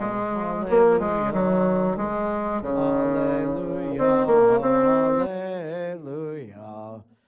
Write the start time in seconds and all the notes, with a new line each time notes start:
0.00 G#3
0.70 A#3
0.99 G#3
1.33 F#3
1.96 G#3
2.62 C#3
3.97 C4
4.26 A#3
4.61 C4